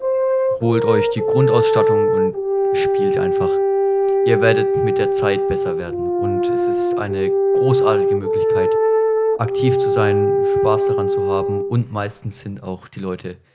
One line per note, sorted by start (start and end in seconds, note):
0.00 0.59 C5
0.61 1.17 A#4
1.17 2.33 A4
2.33 5.86 G4
5.87 7.05 F4
7.07 8.22 G4
8.22 9.40 A4
9.41 11.76 G4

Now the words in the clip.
holt euch die Grundausstattung und spielt einfach. Ihr werdet mit der Zeit besser werden und es ist eine großartige Möglichkeit, aktiv zu sein, Spaß daran zu haben und meistens sind auch die Leute